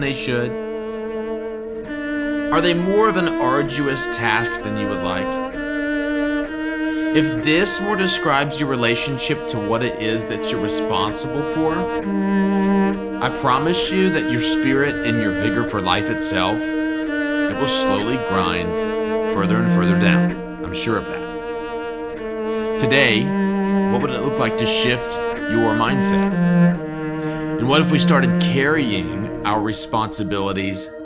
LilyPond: \new Staff \with { instrumentName = "cello" } { \time 4/4 \tempo 4 = 65 a2 d'4 e'4 | f'4 c'4 d'4 dis'4 | f'4 ais2 a4 | ais4 g4 ais4 dis'4 |
d'4 dis'4. d'8 c'8 ais8 | a4 f4 ais2 | a4 g4 a4 ais8 d'8 | g8 f8 dis4 f4 ais,4 | }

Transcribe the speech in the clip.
they should? Are they more of an arduous task than you would like? If this more describes your relationship to what it is that you're responsible for, I promise you that your spirit and your vigor for life itself, it will slowly grind further and further down. I'm sure of that. Today, what would it look like to shift your mindset? And what if we started carrying our responsibilities